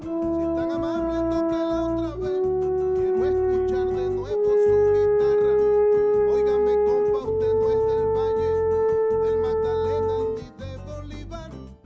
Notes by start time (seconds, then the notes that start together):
0.00 E4
2.14 F#4
4.27 G#4
7.24 A4